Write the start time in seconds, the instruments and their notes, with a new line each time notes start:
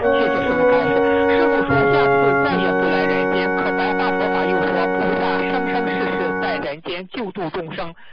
0.00 tuba A#3, trombone C#4, horn C#5, trumpet F#5
0.43 tuba B3, horn B4
0.82 tuba C#4, horn A#4
1.68 tuba C#3, horn G#4, trumpet F5
2.49 tuba F#3, horn A#4, trumpet F#5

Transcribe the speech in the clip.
谢谢师傅开始。师傅说下次再也不来人间，可白话佛法又说菩萨生生世世在人间救度众生。